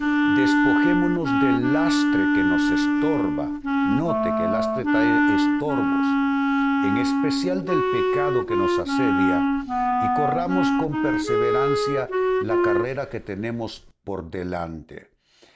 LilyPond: \new Staff \with { instrumentName = "clarinet" } { \time 4/4 \tempo 4 = 149 d'2. cis'4 | d'1~ | d'4 cis'4 a2 | d'2 cis'2~ |
cis'2. fis'4~ | fis'4 f'4 cis'2 | b2 cis'4 dis'4 | gis'2 fis'4 f'4 | }